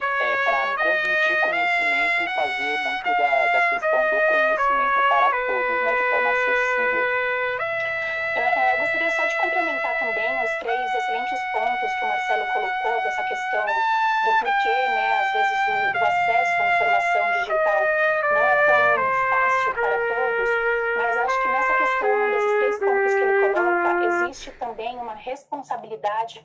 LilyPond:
\new Staff \with { instrumentName = "trumpet" } { \time 4/4 \tempo 4 = 79 cis''4 dis''4 f''4 fis''4 | f''4 dis''4 cis''4 b'4~ | b'2 e''2~ | e''2 fis''2~ |
fis''2 a''4 g''4~ | g''4 f''2 dis''4 | d''4 c''4 ais'2 | c''4 gis'4 g'4 f'4 | }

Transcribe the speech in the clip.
É, para transmitir conhecimento e fazer muito da, da questão do conhecimento para todos, né? De forma acessível. É, eu gostaria só de complementar também os três excelentes pontos que o Marcelo colocou dessa questão do porquê, né, às vezes o, o acesso à informação digital não é tão fácil para todos, mas acho que nessa questão desses três pontos que ele coloca, existe também uma responsabilidade